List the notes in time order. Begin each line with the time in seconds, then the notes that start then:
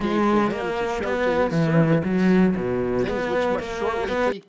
0.00 G#3
0.51 A#3
1.04 B3
1.51 E3
2.03 F#3
2.56 B2
3.08 B3
3.59 A#3
4.08 B3